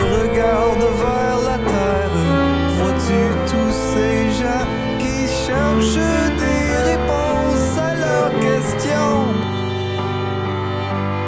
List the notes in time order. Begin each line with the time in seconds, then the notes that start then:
0.00 A#3
1.68 G#3
2.21 C#4
2.78 C4
3.03 A#3
3.34 C4
5.53 A3
6.10 D4
6.38 C4
6.67 B3
7.20 C4
8.05 B3
8.35 A3
8.63 G#3
8.89 A3